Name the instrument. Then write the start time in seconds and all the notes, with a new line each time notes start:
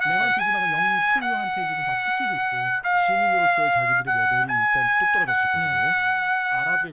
trumpet
0.00 F#5
0.39 G#5
1.21 F#5
2.83 F5
4.06 F#5
4.47 G#5
5.27 F#5